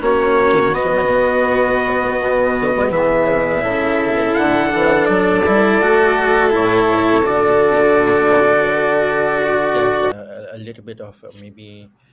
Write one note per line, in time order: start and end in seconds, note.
0.00 0.73 A#3
0.00 0.72 C#4
0.00 2.90 F#4
0.00 0.74 C#5
0.72 3.61 B3
0.72 2.18 B3
0.72 2.91 D#5
2.20 2.90 B2
2.90 3.62 E3
2.90 3.63 G#4
2.90 4.34 E5
3.61 4.35 C#3
3.61 4.69 E4
3.61 9.41 A4
4.34 4.73 D3
4.34 5.05 F#5
4.69 5.08 E3
4.69 5.41 D4
5.05 5.44 F#3
5.05 6.50 D5
5.45 5.81 G3
5.45 5.81 E4
5.81 6.53 A3
5.81 6.50 F#4
6.50 7.23 A2
6.50 7.22 E4
6.50 7.25 C#5
7.23 10.12 D3
7.23 10.12 F#4
7.23 10.12 D5
9.42 10.12 F#4